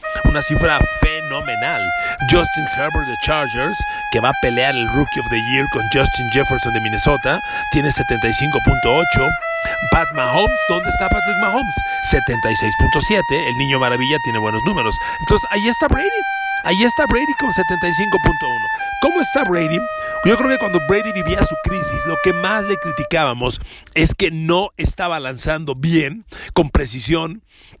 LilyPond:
\new Staff \with { instrumentName = "trumpet" } { \time 4/4 \tempo 4 = 83 dis''2 f''4 g''4 | gis''2 g''4 gis''4 | g''2 gis''4 g''4 | f''4 e''4 dis''4 f''4 |
g''4 a''4 ais''2~ | ais''2 g''4 ais''4 | a''2 g''4 dis''4~ | dis''2 d''2 | }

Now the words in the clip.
una cifra fenomenal. Justin Herbert de Chargers, que va a pelear el Rookie of the Year con Justin Jefferson de Minnesota, tiene 75.8. Pat Mahomes, ¿dónde está Patrick Mahomes? 76.7. El niño maravilla tiene buenos números. Entonces, ahí está Brady. Ahí está Brady con 75.1. ¿Cómo está Brady? Yo creo que cuando Brady vivía su crisis, lo que más le criticábamos es que no estaba lanzando bien, con precisión,